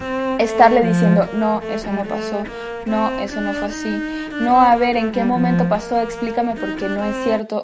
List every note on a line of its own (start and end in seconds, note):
0.00 0.41 C4
0.41 0.82 A3
0.82 1.23 F3
1.24 1.62 A#3
1.62 1.82 A3
1.87 2.04 G3
2.04 2.45 A3
2.47 2.87 A#3
2.87 3.28 C4
3.30 3.69 D4
3.69 4.31 D#4
4.31 4.51 D4
4.51 4.72 C4
4.72 4.93 A#3
4.94 5.13 A3
5.13 5.33 G3
5.34 5.75 F3
5.76 6.57 A#3
6.57 6.77 D#4
6.80 6.99 D4
6.99 7.40 C4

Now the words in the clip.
estarle diciendo, no, eso no pasó, no, eso no fue así, no, a ver, ¿en qué momento pasó? Explícame porque no es cierto.